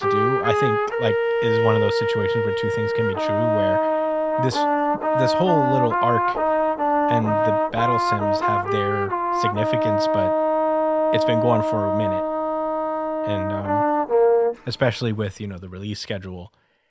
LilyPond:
\new Staff \with { instrumentName = "trombone" } { \time 4/4 \tempo 4 = 132 g'4 gis'4 ais'2~ | ais'2. dis'4~ | dis'2 d'4 dis'4 | d'4 f'4 dis'4 d'4 |
dis'4 f'4 dis'8 f'8 g'4 | f'4 dis'2.~ | dis'1~ | dis'2 d'4 ais4 | }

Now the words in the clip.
to do. I think like is one of those situations where two things can be true where this this whole little arc and the battle sims have their significance, but it's been going for a minute. And um especially with, you know, the release schedule,